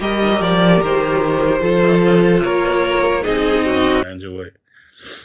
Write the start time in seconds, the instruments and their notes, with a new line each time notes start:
0.00 cello G3, viola G4, violin A#4 D#5
0.40 cello F3, violin D5
0.82 cello D#3, violin C5
1.60 cello F3, viola F4, violin A4
2.42 cello A#3, violin A#4 C#5
3.23 cello C4, viola D#4, violin G#4 D#5
3.65 violin F#4